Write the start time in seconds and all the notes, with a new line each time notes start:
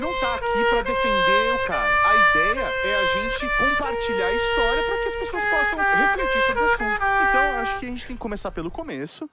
0.00 C5
0.41 A#4
0.85 C5
1.71 D5
2.56 C5
3.39 D5
3.83 A#4
5.33 G#4
5.76 G4
6.17 C5
6.55 A#4
6.79 G#4
6.99 G4